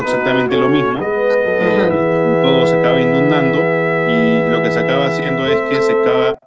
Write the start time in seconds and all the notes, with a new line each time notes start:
0.00 B3 D#4 F#4 B4
0.48 A3 C#4 C#5
0.97 G#3 B3 B4 D#5
1.44 F#3 A4
1.89 E3 G#4 E5
5.43 A3 C4 A4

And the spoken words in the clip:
exactamente lo mismo, eh, todo se acaba inundando y lo que se acaba haciendo es que se acaba